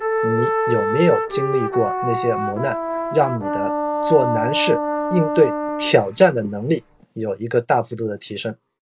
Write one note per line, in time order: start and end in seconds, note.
0.00 1.29 A4
1.29 1.72 G4
1.72 2.55 F#4
2.55 3.40 E4
3.40 5.97 D4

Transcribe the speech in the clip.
你有没有经历过那些磨难，让你的做难事、应对挑战的能力有一个大幅度的提升。